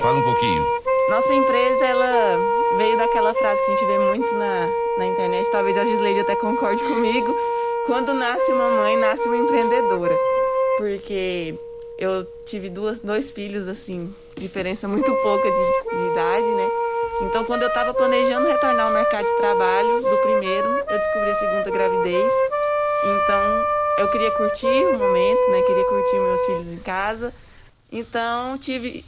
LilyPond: \new Staff \with { instrumentName = "saxophone" } { \time 4/4 \tempo 4 = 72 ais'4 c''4. ais'4. | c''4 ais'2.~ | ais'2 c''4 ais'4 | c''4 ais'2.~ |
ais'2 c''4 ais'4~ | ais'4 dis''8 c''8 d''4 ais'4 | c''8 cis''8 dis''4 ais'8 c''8 d''4~ | d''4. c''8 b'2 | }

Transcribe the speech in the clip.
Fala um pouquinho. Nossa empresa, ela veio daquela frase que a gente vê muito na, na internet, talvez a Gisleide até concorde comigo. Quando nasce uma mãe, nasce uma empreendedora. Porque eu tive duas, dois filhos, assim, diferença muito pouca de, de idade, né? Então, quando eu estava planejando retornar ao mercado de trabalho do primeiro, eu descobri a segunda gravidez. Então, eu queria curtir o momento, né? Queria curtir meus filhos em casa. Então, tive.